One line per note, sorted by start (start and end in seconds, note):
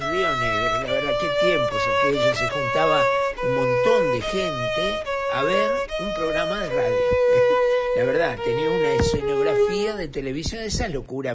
0.00 0.83 E5
0.87 1.70 D5
1.70 2.12 C#5
2.13 2.34 D5
2.35 2.50 E5
2.50 3.33 C#5
3.36 4.20 B4
4.21 5.04 D#5
5.05 5.88 C#5
5.88 6.70 D#5
6.70 8.36 B4
8.36 9.19 A#4
9.19 10.02 G#4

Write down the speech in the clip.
Río Negro. La verdad, qué tiempos aquellos, se juntaba un montón de gente a ver un programa de radio. La verdad, tenía una escenografía de televisión, esa locura